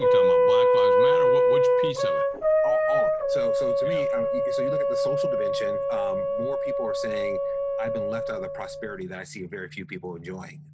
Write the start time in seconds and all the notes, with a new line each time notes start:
0.00 B4
1.95 C#5
2.41 D#5
3.20 C#5